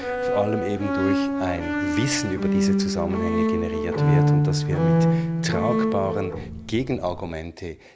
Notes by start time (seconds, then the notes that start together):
0.00 B3
0.79 C#4
1.58 D4
2.36 G3
3.14 A3
3.95 D3
4.73 E3
5.52 A3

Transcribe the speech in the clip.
vor allem eben durch ein Wissen über diese Zusammenhänge generiert wird und dass wir mit tragbaren Gegenargumente